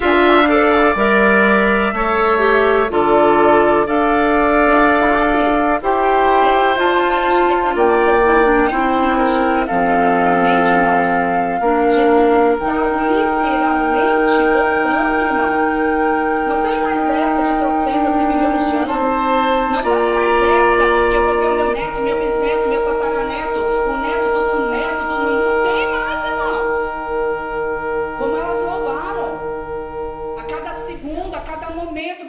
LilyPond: <<
  \new Staff \with { instrumentName = "flute" } { \time 4/4 \tempo 4 = 62 f''4 e''2 d''4 | f''2 g''4 a''4 | g''2 f''2~ | f''4 g''2.~ |
g''2.~ g''8 a''8~ | a''8 ais''2 g''4.~ | g''1~ | g''1 | }
  \new Staff \with { instrumentName = "oboe" } { \time 4/4 e''8 d''4. cis''4 a'4 | d''2 c''2 | d''4 c''8 ais'8 a'2 | ais'1~ |
ais'2.~ ais'8 c''8~ | c''8 d''2 ais'4.~ | ais'1~ | ais'1 | }
  \new Staff \with { instrumentName = "clarinet" } { \time 4/4 f'8 a'8 ais'4 a'8 g'8 f'4 | a'2 g'4 f'4~ | f'8 e'16 d'16 e'4 c'2 | d'4 dis'2.~ |
dis'1~ | dis'8 f'2 dis'4.~ | dis'1~ | dis'1 | }
  \new Staff \with { instrumentName = "bassoon" } { \time 4/4 d'4 g4 a4 d4 | d'2 e'4 f'4 | ais4 c'4 f2 | ais4 dis2.~ |
dis4. dis'4 d'4 c'8~ | c'8 ais2 dis4.~ | dis1~ | dis1 | }
>>